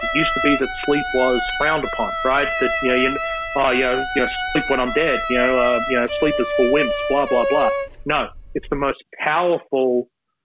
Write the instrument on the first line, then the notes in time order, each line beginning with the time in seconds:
violin
0.00 E5
0.62 F#5
1.83 E5
3.65 F#5
4.86 E5
6.08 D5
7.26 C#5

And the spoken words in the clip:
It used to be that sleep was frowned upon, right? That you know, you, oh, you know, you know, sleep when I'm dead. You know, uh, you know, sleep is for wimps. Blah blah blah. No, it's the most powerful.